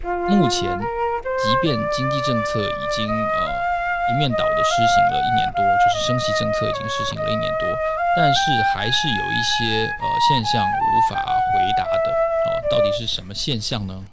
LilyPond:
\new Staff \with { instrumentName = "flute" } { \time 4/4 \tempo 4 = 147 f'2 ais'4 c''4 | d''2.~ d''8 dis''8~ | dis''8 f''2 dis''4 f''8~ | f''8 fis''4 f''4 dis''4.~ |
dis''8 cis''4 dis''2 f''8~ | f''8 g''4 gis''2~ gis''8~ | gis''8 ais''4 gis''8. g''16 a''8. g''16 fis''8~ | fis''4 e''2 d''4 | }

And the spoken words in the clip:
目前即便经济政策已经呃。一面倒的施行了一年多，就是升息政策已经实行了一年多，但是还是有一些呃现象无法回答的哦，到底是什么现象呢？